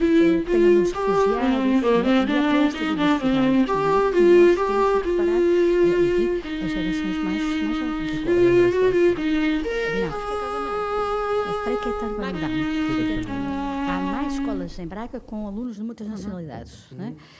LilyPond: \new Staff \with { instrumentName = "viola" } { \time 4/4 \tempo 4 = 131 e'4 f'4 g'4 c'4 | ais8 c'8 d'4 dis'8 d'8 c'4 | g'4 f'4 g'4 f'4~ | f'2 dis'2~ |
dis'2 f'4 fis'8 f'8 | dis'4 ais'4 gis'2~ | gis'2. dis'4~ | dis'4 cis'2. | }